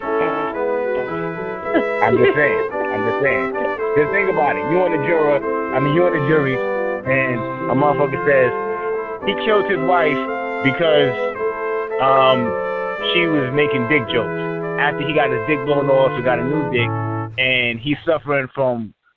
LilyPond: <<
  \new Staff \with { instrumentName = "trumpet" } { \time 4/4 \tempo 4 = 111 a'4 b'2 e''4 | c''4 d''4 e''8 d''8 c''4~ | c''4 b'4 c''4 d''4~ | d''4 c''2.~ |
c''4 d''4 e''4 f''4 | e''4 c''4 e''4 d''4~ | d''4 c''4 b'4 d''8 b'8 | c''4 b'2 a'4 | }
  \new Staff \with { instrumentName = "horn" } { \time 4/4 e'4. fis'8 gis'8 a'8 b'4 | a'4 g'2 a'4~ | a'4 e'2 a'4 | g'8 f'8 e'4 g'4 a'4~ |
a'4 g'2 a'4 | b'4 a'4 c''2 | b'4 a'4 gis'2 | a'2 gis'4 e'4 | }
  \new Staff \with { instrumentName = "trombone" } { \time 4/4 cis'4 b4 e'2~ | e'4 d'4 c'8 d'8 e'4 | d'2 c'2 | b4 c'2 f'4~ |
f'8 e'8 d'4 c'2 | b4 e'4 a'2 | e'1~ | e'4 f'4 e'8 d'8 cis'4 | }
  \new Staff \with { instrumentName = "tuba" } { \time 4/4 a4 gis4 e8 fis8 gis4 | a4 b4 c'8 b8 a8 g8 | fis4 gis4 a8 g8 f4 | g4 c4 e4 f8 g8 |
a4 b4 c'4 a4 | gis4 a4. g8 fis4 | gis4 a4 e2 | a4 d4 e4 a,4 | }
>>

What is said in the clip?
mm, mm. I'm just saying. I'm just saying. Just think about it. You and the juror. I mean, you and the jury, and a motherfucker says he killed his wife because um she was making dick jokes. After he got his dick blown off, he got a new dick, and he's suffering from